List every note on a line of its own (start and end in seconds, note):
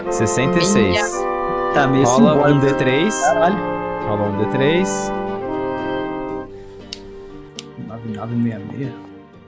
0.00 1.10 A3
0.00 2.14 F4
0.00 1.11 C5
0.00 1.11 D#5
1.10 2.15 B3
1.10 3.25 G4
1.10 2.17 D5
2.15 3.22 C4
2.15 3.26 D#4
2.15 4.31 C5
3.25 4.32 F3
3.25 5.41 D4
3.25 4.33 G#4
4.31 5.38 G3
4.31 6.48 G4
4.31 5.39 B4
5.38 6.46 C3
5.38 6.48 D#4
5.38 6.47 C5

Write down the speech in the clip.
66. 66. Tá meio Rola um simbólico. D3. Caralho. Rola um D3. 9966.